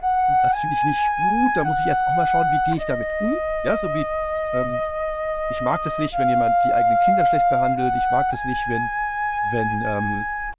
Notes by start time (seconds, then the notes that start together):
0.00 F#5
0.52 G#5
1.63 F#5
2.77 D#5
6.11 F5
7.76 F#5
8.31 G#5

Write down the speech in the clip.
das finde ich nicht gut, da muss ich erst auch mal schauen, wie gehe ich damit um. Ja, so wie, ähm, ich mag das nicht, wenn jemand die eigenen Kinder schlecht behandelt, ich mag das nicht, wenn, wenn, ähm,